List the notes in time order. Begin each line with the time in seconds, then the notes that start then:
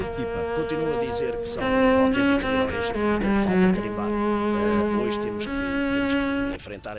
0.00 A#3
1.60 C4
2.13 C#4
2.42 C4
2.70 A#3
2.94 G#3
3.22 G3
3.47 F#3
3.74 G#3
5.46 C#4